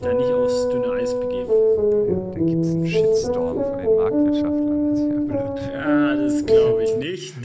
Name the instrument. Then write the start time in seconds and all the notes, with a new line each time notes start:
tuba
0.02 B3
1.47 A3
1.76 G#3
2.08 F#3
2.36 E3
2.92 A3
3.23 B3
3.56 C#4
3.83 A3
4.10 D4
5.30 C#4
5.84 D4
6.46 A3